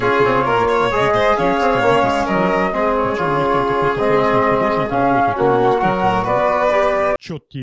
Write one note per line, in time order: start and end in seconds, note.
0.00 0.23 C#4
0.00 0.91 F4
0.00 0.43 G#4
0.00 0.89 C#5
0.24 0.45 C4
0.45 0.91 A#3
0.45 0.67 A#4
0.68 1.13 C#5
0.91 1.36 G#3
0.91 1.82 G#4
0.91 1.36 D#5
1.13 1.36 C5
1.36 1.60 C#4
1.36 2.25 C#5
1.36 2.26 F5
1.60 1.82 C4
1.82 2.02 A#3
1.82 2.71 C#4
2.02 2.25 G#3
2.25 2.73 F#3
2.25 2.70 A#4
2.25 2.94 D#5
2.71 3.18 G#3
2.71 3.17 C4
2.71 5.35 G#4
2.97 3.97 C#5
3.17 3.97 C#3
3.17 3.96 F4
3.97 4.90 G#3
3.97 4.88 C4
3.97 4.88 D#5
4.88 5.78 C#4
4.88 5.36 C#4
4.88 5.34 F5
5.35 5.81 A#3
5.35 5.80 F#4
5.35 6.27 F#5
5.78 6.26 F#3
5.78 6.68 F#4
5.78 6.24 A#4
6.24 7.16 B3
6.24 7.15 B4
6.24 7.16 D5
6.71 7.16 G4